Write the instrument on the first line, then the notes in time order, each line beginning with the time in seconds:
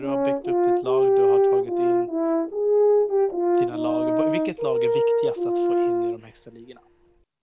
horn
0.00 C#4
0.43 F4
0.83 G4
1.66 F4
2.07 E4
2.51 G#4
3.09 G4
3.32 F4
3.70 D#4
4.58 A#4
5.36 F4